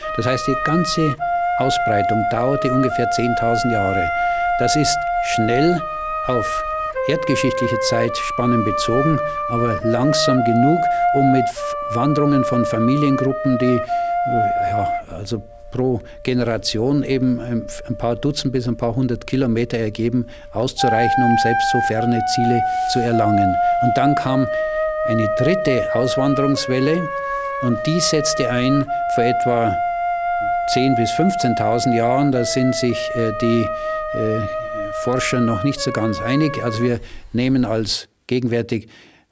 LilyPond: \new Staff \with { instrumentName = "flute" } { \time 4/4 \tempo 4 = 52 dis''4 f''4 dis''8 f''4.~ | f''4 dis''4 c''4 d''4~ | d''8 dis''8 f''4 d''4. dis''8 | f''4 d''2.~ |
d''2 g''4 fis''4 | f''4 dis''2 cis''4 | dis''4 f''2. | e''8 dis''2~ dis''8 cis''4 | }